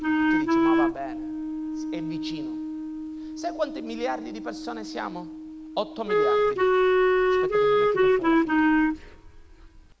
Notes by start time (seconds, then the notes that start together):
0.00 D#4
0.44 E4
0.91 D#4
6.06 G#4
6.56 F#4
7.49 G#4
7.94 F#4
8.21 E4
8.45 D#4